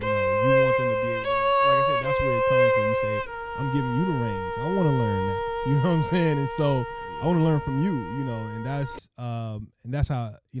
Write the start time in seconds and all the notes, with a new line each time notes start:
0.01 C5
1.24 C#5
2.04 C5
3.26 A#4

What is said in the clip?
You know, you want them to be able to like I said, that's where it comes where you say, I'm giving you the reins. I want to learn now. You know what I'm saying? And so Oh, yeah. I want to learn from you, you know, and that's um and that's how, you